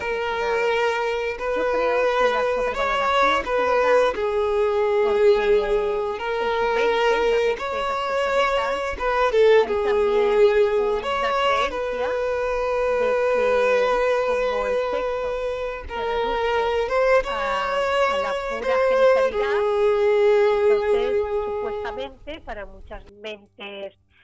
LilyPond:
\new Staff \with { instrumentName = "violin" } { \time 4/4 \tempo 4 = 87 ais'2 b'2 | cis''4 b'4 gis'2~ | gis'4 ais'2 cis''4~ | cis''4 b'8 a'8 gis'2 |
cis''4 b'2.~ | b'2. ais'4~ | ais'8 c''8 cis''2 c''4 | gis'1 | }